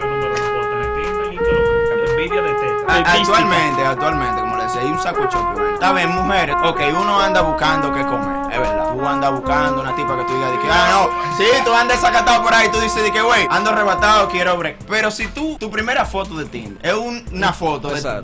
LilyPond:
\new Staff \with { instrumentName = "trombone" } { \time 4/4 \tempo 4 = 132 gis'2. ais'4~ | ais'4 gis'4~ gis'16 fis'8 f'4~ f'16~ | f'8. fis'2~ fis'8 gis'16 fis'16 f'16~ | f'16 gis'8 cis'8 fis'4 f'8 fis'8 f'8 dis'16~ |
dis'8. cis'2 dis'4 cis'16~ | cis'8. c'4 f'2~ f'16~ | f'1~ | f'1 | }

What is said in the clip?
de número, no puedo tener Tinder y qué lo que. Envidia de teta. A- Actualmente, actualmente, como le decía, hay un saco de y vaina. Está bien, mujeres. Ok, uno anda buscando qué comer, es verdad. Tú andas buscando una tipa que tú digas de que, ah, no. Sí, tú andas sacatado por ahí, tú dices de que, güey, ando arrebatado, quiero break. Pero si tú, tu primera foto de Tinder es un- una foto de Exacto.